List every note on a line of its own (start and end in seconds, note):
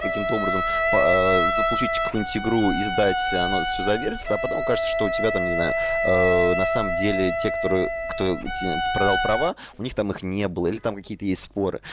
0.00 2.11 E5
2.14 4.24 F#5
4.25 8.44 E5
8.44 9.49 F#5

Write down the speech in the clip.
каким-то образом, э, заполучить какую-нибудь игру, издать, оно все завертится, а потом кажется, что у тебя там, не знаю, на самом деле те, которые, кто продал права, у них там их не было, или там какие-то есть споры.